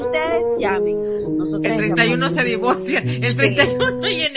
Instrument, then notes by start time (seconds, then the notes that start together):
tuba
0.00 B3
0.30 A#3
0.62 G#3
1.23 D#3
1.83 E3
2.42 F#3
3.02 B2
3.63 B3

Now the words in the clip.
ustedes, llámenos. Nosotros el 31 se divorcia. El 31 y en